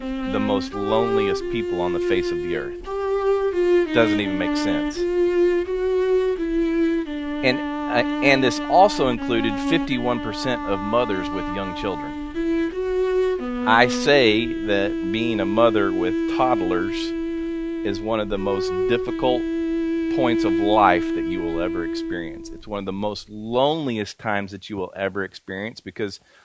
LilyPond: \new Staff \with { instrumentName = "viola" } { \time 4/4 \tempo 4 = 85 c'4 g'4 f'2 | g'4 f'8 dis'8 d'4 f'4 | fis'4 e'4 d'2~ | d'4 cis'4 d'2~ |
d'4. e'8 fis'4 b4 | e'1~ | e'2 fis'4 e'4~ | e'1 | }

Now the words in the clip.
the most loneliest people on the face of the earth. Doesn't even make sense. And uh, and this also included 51% of mothers with young children. I say that being a mother with toddlers is one of the most difficult points of life that you will ever experience. It's one of the most loneliest times that you will ever experience because,